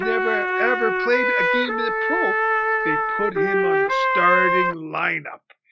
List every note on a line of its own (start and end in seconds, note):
0.00 1.11 F#4
1.11 1.66 B4
1.67 3.34 A4
3.35 3.89 G4
3.89 4.72 C5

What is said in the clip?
never ever played a game in the pro. They put him on the starting lineup.